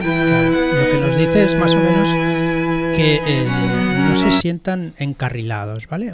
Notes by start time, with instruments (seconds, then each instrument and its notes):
0.00 cello E3, viola E4, violin B4 G5
0.51 cello B3, violin F#5
0.75 viola D#4
1.00 cello E3, viola E4, violin G#5
3.21 viola D#4
3.44 cello F#3, viola C#4, violin F#5
3.72 viola B3
3.95 viola C#4, violin A#4
4.20 violin E5